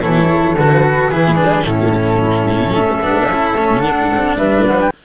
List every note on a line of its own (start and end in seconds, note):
0.00 0.54 E3
0.00 0.55 E4
0.00 1.09 A4
0.00 0.55 C#5
0.54 1.09 D3
0.54 1.11 F#4
0.54 1.64 B4
1.09 1.65 E3
1.09 1.35 E4
1.09 1.64 G#4
1.35 1.62 D4
1.64 2.71 A2
1.64 3.02 C#4
1.64 2.72 E4
1.64 2.72 A4
2.71 2.99 A3
2.71 4.35 A4
2.71 3.79 E5
3.01 3.26 B3
3.01 3.30 D4
3.26 3.54 C#4
3.26 3.57 E4
3.55 3.82 A3
3.55 3.82 C#4
3.79 4.91 D4
3.79 4.10 D4
3.79 4.34 F#5
4.11 4.37 C4
4.37 4.91 G3
4.37 4.91 B4
4.37 4.64 E5
4.66 4.79 F#5
4.80 4.91 G5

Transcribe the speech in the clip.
они его выбирают. И дальше, говорит Всевышний, Лига Гвура, мне принадлежит Гвура,